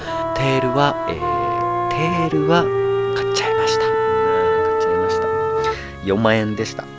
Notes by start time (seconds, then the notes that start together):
0.00 E4
1.16 F4
2.29 G4
3.43 A4